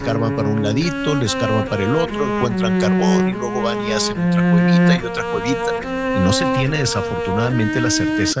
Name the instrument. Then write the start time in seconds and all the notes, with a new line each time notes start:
cello
0.00 C#3
0.83 C#4
1.25 C4
1.66 A#3
2.10 G#3
2.49 F#3
3.32 G#3
4.16 F3
4.99 A#3
5.83 C4
6.67 A#3
7.50 D#4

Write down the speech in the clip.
carva para un ladito, les carva para el otro, encuentran carbón y luego van y hacen otra cuevita y otra cuevita y no se tiene desafortunadamente la certeza